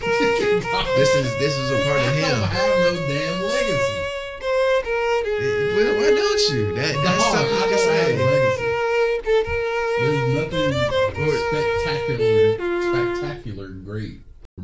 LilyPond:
\new Staff \with { instrumentName = "violin" } { \time 4/4 \tempo 4 = 143 ais'4 gis'8 ais'8 c''4 cis''4~ | cis''2 c''4 cis''4~ | cis''2~ cis''8 c''4 ais'8~ | ais'8 gis'2.~ gis'8~ |
gis'8 cis''4 ais'2 c''8~ | c''8 ais'4. a'8 ais'4.~ | ais'4 c''8 d''8 c''8 ais'4.~ | ais'4 a'4 f'2 | }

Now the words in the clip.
This is this is a part of him. I don't have no damn legacy. Eh, well, why don't you? That that's Dog, something you I can don't have a legacy. There's nothing Or- spectacular, spectacular great for